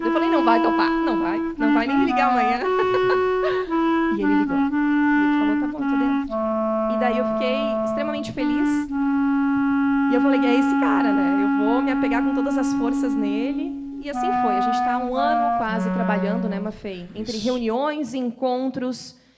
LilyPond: \new Staff \with { instrumentName = "clarinet" } { \time 4/4 \tempo 4 = 115 e'2. d'8 cis'8 | b4 fis'2 e'4 | d'8 cis'8 d'2 cis'4 | a1 |
d'4 cis'2.~ | cis'1~ | cis'2. b4~ | b4 ais4 fis2 | }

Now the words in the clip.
Eu falei: Não vai topar. Não vai. Não vai nem me ligar amanhã. e ele ligou. E ele falou: Tá bom, estou dentro. E daí eu fiquei extremamente feliz. E eu falei: É esse cara, né? Eu vou me apegar com todas as forças nele. E assim foi. A gente está um ano quase trabalhando, né, Mafei? Entre Isso. reuniões, encontros